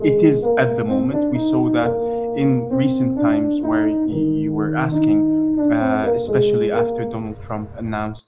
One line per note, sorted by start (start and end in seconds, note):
0.00 0.42 G#3
0.42 0.88 A#3
0.88 1.11 C4
1.13 1.34 D4
1.34 1.80 D#4
1.82 2.70 A#3
2.70 3.16 C4
3.16 3.62 D4
3.63 4.08 D#4
4.11 4.91 D#3
4.91 5.57 D#4
5.57 5.79 D4
5.79 6.02 C4
6.04 6.26 A#3
6.27 6.73 G#3
6.73 7.19 A#3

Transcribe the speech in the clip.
It is at the moment. We saw that in recent times where you were asking, uh, especially after Donald Trump announced